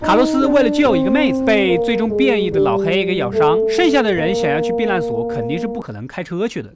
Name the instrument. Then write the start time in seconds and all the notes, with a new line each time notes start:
tuba
0.02 D#4
0.42 D4
0.86 C4
1.67 A#3
2.08 G#3
2.52 G3
3.32 A3
4.16 A#3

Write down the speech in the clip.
卡洛斯为了救一个妹子，被最终变异的老黑给咬伤。剩下的人想要去避难所，肯定是不可能开车去的。